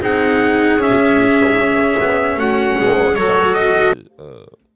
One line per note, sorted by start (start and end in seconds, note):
0.00 0.77 C4
0.00 0.79 D#4
0.00 2.37 G#4
0.00 0.81 F#5
0.77 1.95 C#4
0.77 3.16 C#4
0.77 2.39 E5
1.99 2.36 B3
2.36 2.75 A3
2.36 2.77 F#4
2.36 3.15 F#5
2.77 3.16 G#3
2.77 3.17 G#4
3.15 3.93 F#3
3.15 3.93 F#4
3.15 3.93 A4
3.15 3.54 C#5
3.54 3.93 D#5